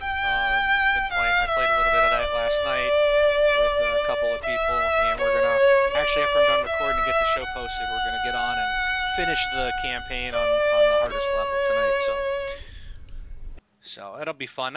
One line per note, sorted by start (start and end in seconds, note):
0.00 1.10 G5
1.10 1.46 F5
1.46 2.18 E5
2.18 4.40 D5
4.43 5.17 E5
5.18 5.90 C#5
5.90 6.64 D5
6.65 7.39 E5
7.40 10.32 F#5
10.32 11.06 D5
11.10 12.58 C#5